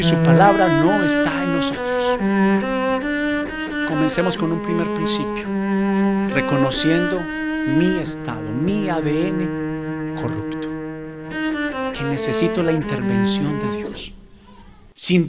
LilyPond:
\new Staff \with { instrumentName = "cello" } { \time 4/4 \tempo 4 = 138 e4 e'4 d'4 cis'4 | b4 g4 c'4 d'4 | dis'8 d'8 c'8 ais8 gis2~ | gis8 g2 c'4 d'8~ |
d'8 dis'2 dis4.~ | dis1~ | dis2 dis'8 d'8 c'8 ais8 | a4 ais8 gis8 g4 gis4 | }